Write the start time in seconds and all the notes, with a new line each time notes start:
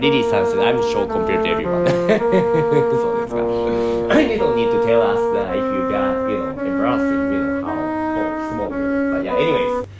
0.01 A#3
1.07 A3
1.63 F3
2.18 A#3
3.28 A#2
4.37 A#3
5.47 C4
6.55 C#4
7.65 D#4
8.69 C#4
9.28 B3